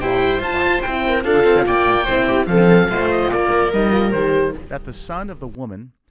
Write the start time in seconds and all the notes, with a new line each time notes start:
0.00 E4 G4 C5 G5
0.39 F4 A5
0.82 C4 E4 G5
1.07 A#4
1.23 D4 F4 A4 F5
1.44 C4
1.66 A#3 D5 G5
2.04 C4 E4 C5
2.26 G4
2.46 F3 C4 A4 F5
2.89 A3 F4 C5
3.10 D#5
3.31 A#3 A#4 D5
3.72 G3 D#4 D#5
3.91 F4
4.11 D#3 G4 C5